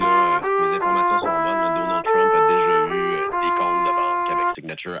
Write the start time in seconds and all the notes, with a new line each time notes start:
0.00 F4
0.43 G4
0.81 F4
1.24 E4
2.05 A4
2.89 G4
3.31 F4